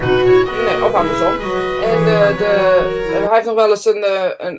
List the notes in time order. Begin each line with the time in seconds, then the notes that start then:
0.00 B2 D#4 F#4 B4
0.25 E4 C#5
0.45 B3 F#4 B4 D#5
0.71 A#3
0.93 G#3 E4 E5
1.39 F#3 F#4 D#5
1.86 E3 G#4 C#5
2.34 F#3 F#4
2.85 A#4
3.05 E4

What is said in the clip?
niet. Nee, of andersom. En andersom. de, eh, hij heeft nog wel eens een, eh, een.